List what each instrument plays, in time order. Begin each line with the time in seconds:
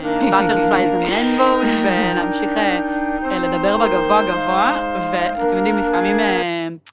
0.00 bassoon A#3, clarinet D4, oboe A#4, flute F5
1.09 clarinet D#4, bassoon D#4, flute G5
2.15 bassoon D4
3.22 bassoon C4, oboe C5
3.75 bassoon A#3
4.30 bassoon G#3, flute F5
5.36 bassoon A#3, clarinet D4, oboe A#4
5.90 oboe G#4